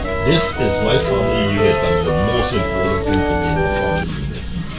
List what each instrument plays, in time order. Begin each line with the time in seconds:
0.00 tuba C#4, trombone E4, horn A#4, trumpet E5
0.52 tuba B3, trombone D#4, horn B4, trumpet F#5
0.79 tuba A3
1.03 tuba G3, trombone E4, trumpet E5
1.55 tuba A3, trombone A4, horn C5
2.03 tuba B3, trombone F#4, horn B4, trumpet D5
2.52 tuba C#4, trombone E4, horn A4, trumpet E5
3.02 trombone D4, tuba D4, trumpet F#5
3.53 tuba G3, horn B4, trumpet G5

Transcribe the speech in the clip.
This is my family unit and the most important thing to me in my family unit.